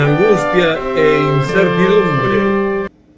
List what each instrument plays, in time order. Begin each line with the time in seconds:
0.00 double bass B3, horn D4, oboe D5 G5
0.36 oboe F5
0.73 double bass C4, horn G4, oboe C5 E5
1.45 double bass F3, horn A4, oboe D5
2.18 double bass G3, horn G4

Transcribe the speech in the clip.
angustia e incertidumbre